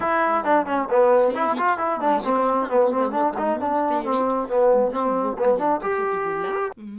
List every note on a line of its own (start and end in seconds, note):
0.00 0.44 E4
0.44 0.66 D4
0.66 0.88 C#4
0.90 1.34 B3
1.34 1.57 E4
1.57 1.78 F4
1.78 2.00 E4
2.00 2.22 D4
2.24 2.68 C4
2.68 2.91 B3
2.91 3.11 C4
3.11 3.33 D4
3.38 3.60 D#4
3.60 4.03 D4
4.03 4.48 C4
4.48 4.92 B3
4.92 5.36 C4
5.38 5.58 B3
5.58 5.80 D4
5.82 6.71 G4